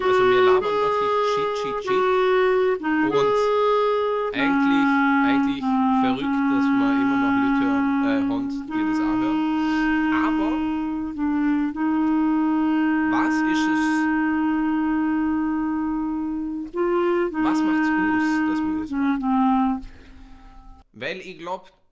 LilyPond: \new Staff \with { instrumentName = "clarinet" } { \time 4/4 \tempo 4 = 97 fis'4 gis'2 fis'4~ | fis'8 dis'8 gis'2 cis'4~ | cis'4 c'4 cis'2~ | cis'2 dis'2~ |
dis'2 d'4 dis'4~ | dis'1~ | dis'2. f'4 | dis'2~ dis'8 cis'8 c'4 | }